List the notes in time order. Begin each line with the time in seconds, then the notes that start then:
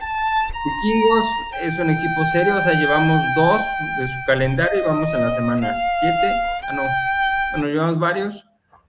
0.00 A5
0.53 A#5
1.52 G5
4.60 D#5
5.61 F5
6.61 G5